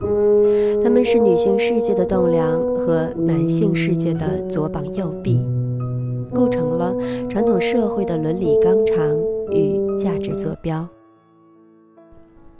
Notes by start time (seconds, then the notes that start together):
0.01 G#3
1.04 A#3
2.10 B3
3.14 E3
4.23 F#3
5.26 B2
6.32 B3
7.36 A#3
8.43 A3
9.47 G3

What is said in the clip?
他们是女性世界的栋梁和男性世界的左膀右臂，构成了传统社会的伦理纲常与价值坐标。